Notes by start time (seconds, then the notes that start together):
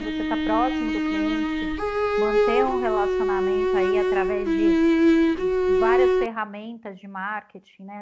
0.00 D#4
1.77 G#4
2.68 F#4
4.45 E4
5.37 F#4